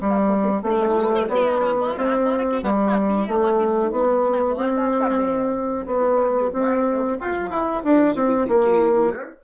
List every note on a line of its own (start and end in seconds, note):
0.00 0.62 G3
0.62 1.27 A3
1.28 1.94 B3
1.97 2.62 C4
2.63 3.28 G3
3.28 3.91 A3
3.91 4.56 B3
4.56 5.86 C4
5.86 6.51 B3
6.52 7.18 C4
7.20 7.50 F4
7.50 7.82 E4
7.83 8.15 D4
8.15 8.48 C4
8.48 9.13 A#3